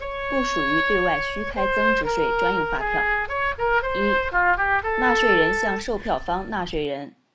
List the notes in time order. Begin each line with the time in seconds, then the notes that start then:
0.00 C#5
1.55 C5
2.04 A#4
2.79 G#4
3.28 C#5
3.58 A#4
3.82 C5
4.31 F4
4.56 G4
4.83 A4